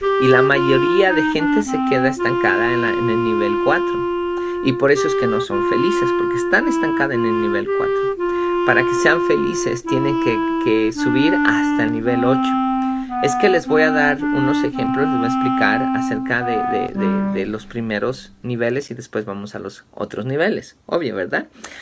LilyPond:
\new Staff \with { instrumentName = "clarinet" } { \time 4/4 \tempo 4 = 110 g'4 f'4 dis'8 d'8 c'4 | f'1~ | f'4 g'4 f'2 | e'4 f'4 g'4 f'4~ |
f'2 e'2 | d'2 c'2 | b4 c'4 d'4 c'4~ | c'2 b4 g4 | }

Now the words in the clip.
y la mayoría de gente se queda estancada en, en el nivel 4. Y por eso es que no son felices, porque están estancadas en el nivel 4. Para que sean felices tienen que, subir hasta el nivel 8 es que les voy a dar unos ejemplos, les voy a explicar acerca de, los primeros niveles y después vamos a los otros niveles, obvio, ¿verdad?